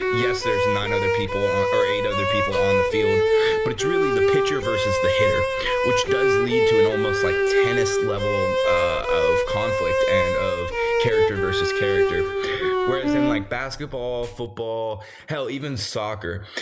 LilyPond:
\new Staff \with { instrumentName = "violin" } { \time 4/4 \tempo 4 = 143 fis'4 b'4 ais'4 b'4~ | b'4 cis''4 b'4 a'4~ | a'4 g'2 c''4~ | c''4. b'4 g'4 a'8~ |
a'8 g'2. c''8~ | c''4. b'4 c''4.~ | c''4. ais'4 a'8 g'4~ | g'2 fis'4 d'4 | }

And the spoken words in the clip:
Yes there's nine other people on, or eight other people on the field but it's really the pitcher versus the hitter which does lead to an almost like tennis level uh, of conflict and of character versus character. Whereas in like basketball football hell even soccer